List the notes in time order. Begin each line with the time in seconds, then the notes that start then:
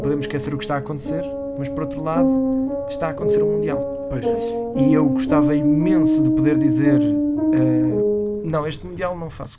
0.00 G#3
1.05 C#4
2.14 C4
2.66 C#4
3.19 G#3
3.69 C#4
4.22 A#3
4.74 C4
5.28 D4
5.80 D#4
6.83 D4
7.37 D#4
7.89 G#3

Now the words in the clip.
podemos esquecer o que está a acontecer, mas por outro lado está a acontecer o um Mundial. Pois. pois. E eu gostava imenso de poder dizer uh, não, este Mundial não faço